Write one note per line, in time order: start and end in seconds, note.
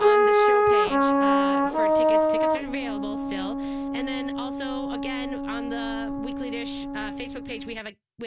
0.00 0.87 G#4
0.88 1.72 C#4
1.72 2.59 D#4
2.59 7.79 C#4